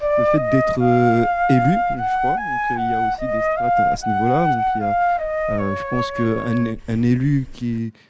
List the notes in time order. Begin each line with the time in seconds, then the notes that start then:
0.00 D5
0.36 D#5
0.79 F5
1.97 F#5
2.37 G#5
2.76 F#5
3.18 D#5
3.56 F5
4.00 F#5
4.80 F5
5.18 D#5
5.58 C#5